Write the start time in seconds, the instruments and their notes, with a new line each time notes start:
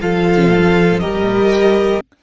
0.00 cello F3, viola F4, violin A4 F5
0.99 cello G3, viola G4, violin A#4 D#5